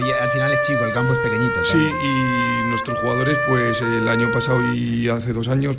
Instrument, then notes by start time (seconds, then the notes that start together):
trumpet
0.00 D5
0.95 A#4
1.90 C5
2.87 D5
3.81 A#4